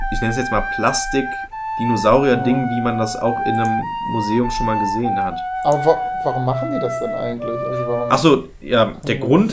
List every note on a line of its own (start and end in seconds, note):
0.00 1.47 G5
1.50 2.09 A5
2.10 3.24 F#5
3.24 3.81 G5
3.81 4.40 A#5
4.42 5.01 A5
5.03 5.29 G5
5.29 6.47 F#5
6.47 7.35 E5
7.38 8.26 D5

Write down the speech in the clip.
ich nenne es jetzt mal Plastik-Dinosaurier-Ding, Mhm. wie man das auch in einem Museum schon mal gesehen hat. Aber wa warum machen die das denn eigentlich? Also warum? Ach so, ja, der Ja. Grund